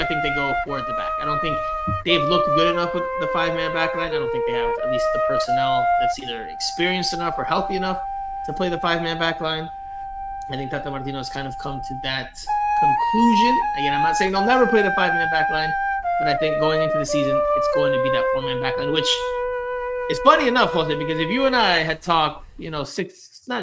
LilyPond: \new Staff \with { instrumentName = "flute" } { \time 4/4 \tempo 4 = 88 f''4 dis''2 d''4 | c''2 ais'4 dis''4 | f''4 g''2.~ | g''1~ |
g''2~ g''16 gis''8. ais''4 | gis''4 g''2~ g''8 f''8 | dis''4 d''4 c''4 b'4~ | b'1 | }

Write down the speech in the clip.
I think they go four at the back. I don't think they've looked good enough with the five man back line. I don't think they have at least the personnel that's either experienced enough or healthy enough to play the five man back line. I think Tata Martino has kind of come to that conclusion. Again, I'm not saying they'll never play the five man back line, but I think going into the season, it's going to be that four man backline, which is funny enough, Jose, because if you and I had talked, you know, six, not